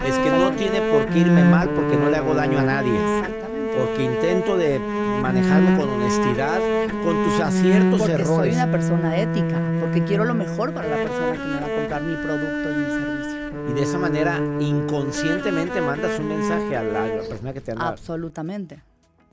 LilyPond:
\new Staff \with { instrumentName = "cello" } { \time 4/4 \tempo 4 = 111 c'4 a4 f4 d4 | c4 gis4 a2~ | a8. gis4 fis4 gis4 a16~ | a8. gis4 fis4 e4~ e16~ |
e1 | a8 b8 cis'8 a8 d'2~ | d'4 d2. | d'8 cis'8 b8 a8 gis4 a4 | }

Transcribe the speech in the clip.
Es que no tiene por qué irme mal porque no le hago daño a nadie. Exactamente. Porque intento de manejarme con honestidad, con tus aciertos, porque errores. Porque soy una persona ética, porque quiero lo mejor para la persona que me va a comprar mi producto y mi servicio. Y de esa manera, inconscientemente mandas un mensaje a la, persona que te anda. Absolutamente.